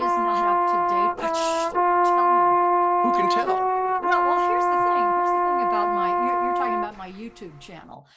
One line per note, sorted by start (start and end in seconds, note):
0.00 1.15 F4
1.21 1.74 E4
1.74 3.46 F4
3.46 4.02 F#4
4.02 6.90 F4